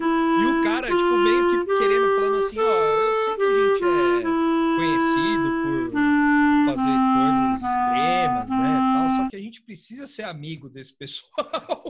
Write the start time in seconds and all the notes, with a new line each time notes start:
0.00 E4
0.88 F4
1.66 G4
2.55 A4
3.37 G4
3.79 F4
4.21 E4
5.92 D4
6.74 C4
7.60 B3
8.47 C4